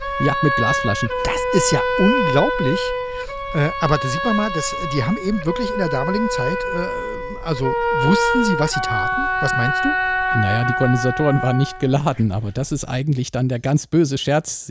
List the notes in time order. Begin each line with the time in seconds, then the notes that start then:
0.00 C#5
1.08 B4
3.27 C#5
5.45 B4
7.62 A#4
8.71 F#4